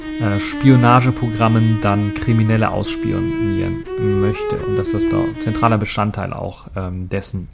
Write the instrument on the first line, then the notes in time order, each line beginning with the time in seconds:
viola
0.00 D#4
0.50 D4
0.99 D#4
2.84 E4
3.86 F#4
4.34 G#4
4.60 F#4
4.85 E4
5.34 D#4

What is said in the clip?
äh, Spionageprogrammen dann Kriminelle ausspionieren möchte und dass das da zentraler Bestandteil auch ähm, dessen